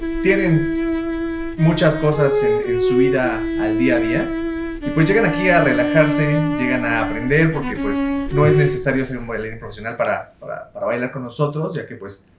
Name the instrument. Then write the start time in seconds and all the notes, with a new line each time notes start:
viola
0.00 E4
1.57 D#4
2.13 G#4
2.63 F#4
3.23 E4
4.80 D4
7.52 C#4
7.61 B3
7.75 C#4
8.29 F#4